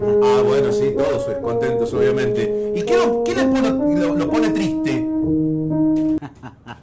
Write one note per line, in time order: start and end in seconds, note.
0.00 0.93 G#3
0.95 1.42 C#4
1.42 1.90 A#3
1.93 2.86 G#3
2.86 3.34 A#3
3.35 3.79 C4
3.79 4.26 D4
4.27 5.23 D#4
5.23 5.70 D#3
5.70 6.17 D#4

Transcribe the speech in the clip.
Ah, bueno, sí, todos contentos, obviamente. ¿Y qué, lo, qué le pone, lo, lo pone triste?